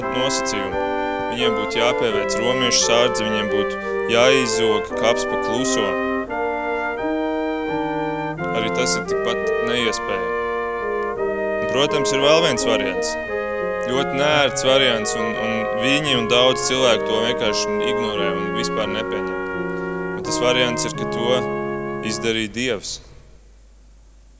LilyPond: <<
  \new Staff \with { instrumentName = "trumpet" } { \time 4/4 \tempo 4 = 86 c''4 g''4 f''4 e''4 | d''2 c''4 d''4 | dis''4 f''4 g''2 | f''4 dis''4 d''2 |
dis''4 c''4 dis''2 | f''8. fis''16 dis''2 cis''4~ | cis''4 c''4 cis''4 ais'4~ | ais'4 c''4 cis''2 | }
  \new Staff \with { instrumentName = "horn" } { \time 4/4 g'2 a'8 b'8 c''4~ | c''4. ais'8 a'4 g'4~ | g'4 ais'2. | a'4 ais'2.~ |
ais'4 gis'4. ais'8 c''4 | cis''4. ais'8 c''4 gis'4 | ais'4 gis'2 fis'4~ | fis'2 f'2 | }
  \new Staff \with { instrumentName = "trombone" } { \time 4/4 e'4 d'4 c'8 d'8 e'8 c'8 | a'4 g'4. f'8 dis'8 d'8 | c'4 d'4 dis'4 d'4 | c'4 g'4 f'2 |
dis'2. gis'4~ | gis'4. fis'16 f'16 fis'4 f'4 | dis'2 cis'2~ | cis'4 dis'4 gis2 | }
  \new Staff \with { instrumentName = "tuba" } { \time 4/4 c'4 b4 a4 g4 | fis4 g4 a4 b4 | c'4 ais4 dis'4 dis4 | f4 g8 a8 ais4. gis8 |
g4 gis8 ais8 c'8 ais8 gis8 fis8 | f8 cis8 gis2 cis4 | g4 gis4 f4 fis4 | f4 dis4 cis2 | }
>>